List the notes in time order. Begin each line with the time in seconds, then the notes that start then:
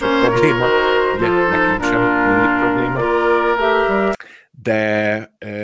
0.00 A#3 C#4 C5 C#5
0.31 F4 A#4
0.57 D#3 F#4 C5
1.18 F3 F4 A4
1.47 D#4
1.78 A#2 D4 F4 A#4
2.96 A#3 F4 A#4 D5
3.56 A3 G4 E5
3.87 G3